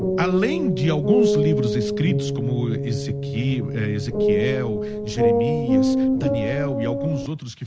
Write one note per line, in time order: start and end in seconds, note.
0.00 1.03 F#3
1.03 2.05 G#3
2.05 4.12 C#3
4.13 5.17 G#3
5.17 5.68 A#3
5.68 6.19 C4
6.21 7.25 C#4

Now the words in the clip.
além de alguns livros escritos, como Ezequiel, é, Ezequiel, Jeremias, Daniel e alguns outros que